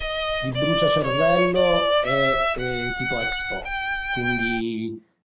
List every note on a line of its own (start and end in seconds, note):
0.00 0.51 D#5
0.54 1.02 D5
1.02 1.53 C#5
1.55 2.04 D5
2.04 2.56 E5
2.58 3.62 F#5
3.65 4.61 G5